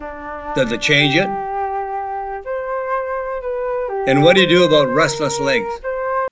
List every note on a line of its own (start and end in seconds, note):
0.00 0.97 D4
0.98 2.43 G4
2.44 3.41 C5
3.41 3.88 B4
3.88 4.36 G4
4.36 5.05 C5
5.05 5.78 A#4
5.83 6.28 C5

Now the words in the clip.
Does it change it? And what do you do about restless legs?